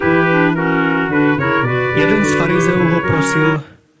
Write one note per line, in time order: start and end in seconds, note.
0.00 1.08 E3
0.00 0.28 E4
0.00 0.54 G4
0.00 0.55 B4
0.30 0.56 D4
0.55 1.10 C#4
0.55 1.39 F#4
0.55 1.10 A#4
1.08 1.36 D3
1.08 1.38 D4
1.08 1.38 B4
1.36 1.61 C#3
1.36 1.65 E4
1.36 1.66 A#4
1.36 1.62 C#5
1.61 1.89 B2
1.61 1.93 F#4
1.61 3.03 B4
1.61 2.44 D5
1.93 2.20 G3
1.93 2.20 D4
2.20 2.47 D3
2.20 2.48 F#4
2.47 2.74 E3
2.47 2.75 G4
2.47 3.56 C#5
2.75 3.02 C#3
2.75 3.02 E4
3.02 3.56 F#3
3.02 3.30 C#4
3.02 3.56 A#4
3.30 3.41 F#4
3.41 3.54 E4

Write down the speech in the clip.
Jeden z farizeů ho prosil,